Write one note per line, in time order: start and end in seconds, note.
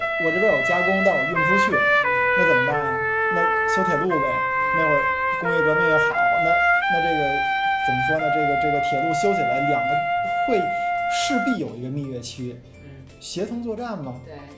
0.00 1.35 E5
1.35 1.69 C5
1.71 2.04 D5
2.04 2.72 B4
2.73 4.09 A4
4.10 5.44 C5
5.44 6.12 A#4
6.13 6.81 F5
6.81 8.18 G5
8.18 11.59 F5